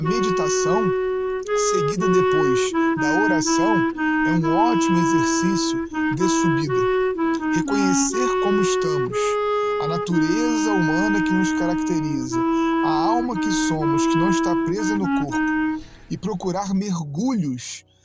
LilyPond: \new Staff \with { instrumentName = "clarinet" } { \time 4/4 \tempo 4 = 122 fis'2. gis'4 | fis'4. e'8 dis'4 e'4 | dis'4 e'2. | dis'8 e'4 fis'4 e'8 dis'8 cis'8~ |
cis'8 fis'2 gis'4.~ | gis'8 dis'2.~ dis'8~ | dis'4 e'2 dis'4 | e'2 dis'8 cis'8 dis'4 | }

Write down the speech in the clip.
meditação, seguida depois da oração, é um ótimo exercício de subida. Reconhecer como estamos, a natureza humana que nos caracteriza, a alma que somos, que não está presa no corpo, e procurar mergulhos